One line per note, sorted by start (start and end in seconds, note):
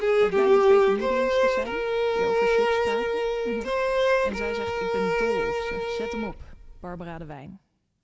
0.00 0.32 G#4
0.32 0.98 G4
1.00 1.65 C5
1.65 3.64 A#4
3.64 4.31 C5
4.32 6.32 A#4